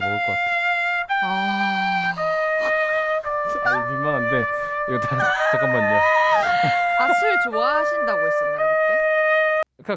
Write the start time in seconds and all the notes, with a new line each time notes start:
0.00 F5
1.08 G5
2.16 D#5
3.24 D5
5.37 D#5
6.42 F5
7.51 D5
8.57 D#5